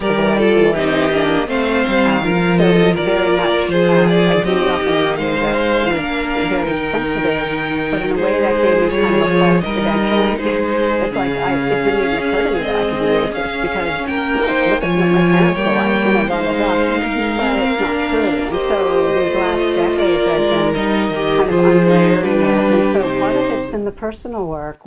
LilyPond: <<
  \new Staff \with { instrumentName = "violin" } { \time 4/4 \tempo 4 = 81 d''4 dis''4 f''4. dis''8 | d''4 c''8 d''8 dis''4 f''4~ | f''4 g''2 c''4 | cis''4 dis''4 c''4 f''4~ |
f''4 dis''4 f''4 g''4 | gis''4 g''4 f''2~ | f''4 dis''2 d''4 | dis''4 c''4 b'4 c''4 | }
  \new Staff \with { instrumentName = "violin" } { \time 4/4 ais'8 a'8 g'4 c''4 ais'8 a'8 | ais'4 gis'4 g'4 c''4 | ais'2. gis'4~ | gis'4 ais'4 gis'2~ |
gis'2. ais'8 c''8 | cis''2 c''4 ais'4~ | ais'4 c''2 ais'4~ | ais'4 gis'4 g'2 | }
  \new Staff \with { instrumentName = "viola" } { \time 4/4 g'8 f'8 dis'8 d'8 c'4 f'4~ | f'2 dis'2 | d'4 dis'2. | f'4 dis'2 cis'4~ |
cis'4 gis4 cis'4. dis'8 | f'4 ais4 dis'4. c'8 | d'4 g'4 f'2 | dis'8 g'8 f'8 dis'8 d'4 dis'4 | }
  \new Staff \with { instrumentName = "cello" } { \time 4/4 g4 c'8 ais8 a8 g8 f4 | ais4 f4 c'8 ais8 gis4 | ais4 dis2 gis4 | g8 f8 g4 gis4 cis4 |
cis'4 c'4 cis'4 ais4 | f4 g4 gis4 ais4~ | ais2 a4 ais8 gis8 | g8 dis8 f4 g4 c4 | }
>>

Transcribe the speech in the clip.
civil rights lawyer, and um, so it was very much. Uh, I grew up in a milieu that was very sensitive, but in a way that gave me kind of a false credentialing. it's like I it didn't even occur to me that I could be racist because look, look at what my parents were like, you know, blah blah blah. But it's not true. And so these last decades, I've been kind of unlayering it. And so part of it's been the personal work